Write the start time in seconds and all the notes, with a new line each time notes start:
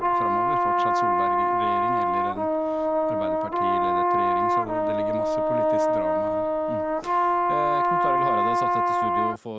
0.00 F4
2.35 D#4
3.51 F4
4.67 D#4
7.03 F4